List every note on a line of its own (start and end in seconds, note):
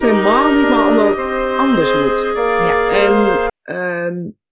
0.00 0.59 D#4
0.00 1.76 G4
0.00 1.16 A#4
0.00 2.36 D#5
0.60 1.16 D4
1.16 2.34 C4
1.16 2.34 C5
1.76 3.50 G#4
2.34 3.50 A#3
2.34 2.92 D5
2.34 3.50 F5
2.92 3.50 C5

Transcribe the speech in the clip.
Helemaal niet. Maar omdat het anders moet. ja, En ehm,